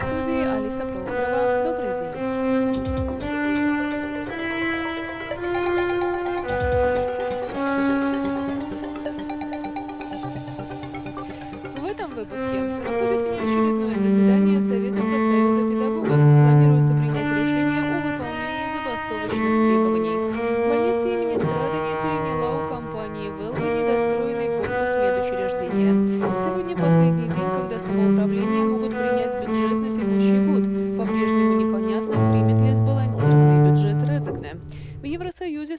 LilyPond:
\new Staff \with { instrumentName = "double bass" } { \time 4/4 \tempo 4 = 56 c'4 b4 c'4 d'4 | e'4 f'4 b4 cis'4 | d'2.~ d'8 c'8 | ais8 a8 g4 a4 d4 |
d'4 dis'4 a4 ais4 | dis2 ais4 b4 | g8 fis8 e8 fis8 g8 a8 b8 a8 | g4 a4 a,4 d4 | }